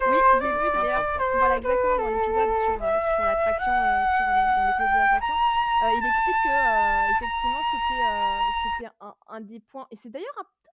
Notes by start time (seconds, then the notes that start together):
0.00 C5
0.40 D5
1.19 C5
1.63 B4
1.98 A4
2.80 E5
3.59 F#5
4.79 G5
5.20 A#5
6.00 A5
7.21 A#5